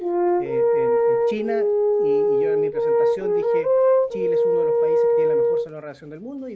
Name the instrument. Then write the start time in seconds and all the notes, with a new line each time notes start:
horn
0.00 F4
0.45 A#4
1.36 G#4
2.73 A#4
3.20 G#4
3.42 A#4
3.62 C5
4.10 A#4